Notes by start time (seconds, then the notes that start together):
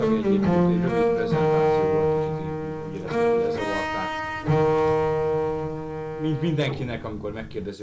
0.00 A3
0.22 G3
0.45 F3
0.87 A#3
1.31 D#3
3.11 A#3
3.57 D#4
4.47 D#3